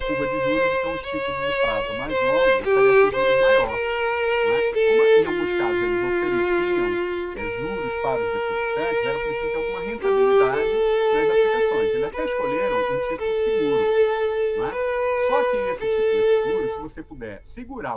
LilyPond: \new Staff \with { instrumentName = "violin" } { \time 4/4 \tempo 4 = 114 c''2 cis''2 | c''4 g'4 c''4 ais'4~ | ais'4 a'4 f'2~ | f'2 ais'2~ |
ais'2. g'4 | a'2. b'4~ | b'4 a'2. | b'2 a'2 | }